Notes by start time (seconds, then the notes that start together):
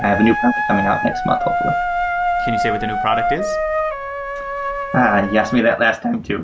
0.00 G#5
1.11 F#5
1.38 F5
2.78 F#5
3.08 F5
3.36 D#5
3.90 C#5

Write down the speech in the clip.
I have a new product coming out next month, hopefully. Can you say what the new product is? Uh, you asked me that last time too.